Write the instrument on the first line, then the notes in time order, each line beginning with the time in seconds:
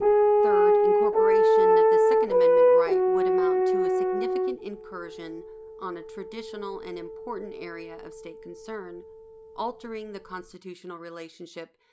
horn
0.00 G#4
1.14 A4
2.30 B4
2.87 F#4
4.57 A4